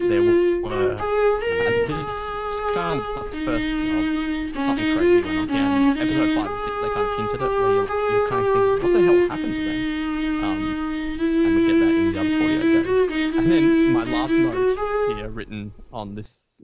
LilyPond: \new Staff \with { instrumentName = "viola" } { \time 4/4 \tempo 4 = 126 f'4. fis'8 gis'4 ais'4 | gis'2. dis'4~ | dis'4. cis'8 dis'8 f'8 dis'8 cis'8~ | cis'8 dis'4 gis'2 g'8~ |
g'8 gis'4 g'4 f'4 dis'8~ | dis'2.~ dis'8 e'8~ | e'4. dis'4 e'8 fis'8 dis'8 | e'4. dis'8 e'8 fis'8 gis'4 | }